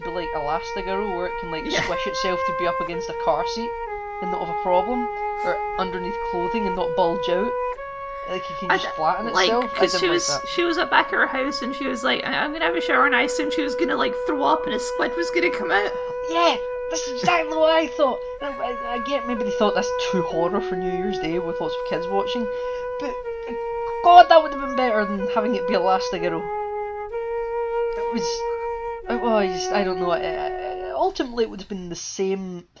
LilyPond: \new Staff \with { instrumentName = "flute" } { \time 4/4 \tempo 4 = 62 ais'2 c''4 ais'4 | gis'2 ais'4 b'4 | cis''1~ | cis''4 b'2.~ |
b'2. cis''4 | b'4 fis'4 b'2 | ais'4 cis''4 b'4 gis'4 | ais'2 fis'2 | }